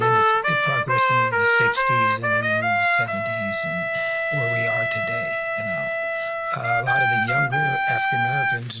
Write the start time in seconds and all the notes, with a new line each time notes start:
0.00 A4
0.43 D5
0.88 C5
1.31 A#4
1.75 C5
2.22 D5
2.42 D#5
2.62 F5
3.07 E5
6.63 F5
6.86 G5
7.27 F5
7.51 G5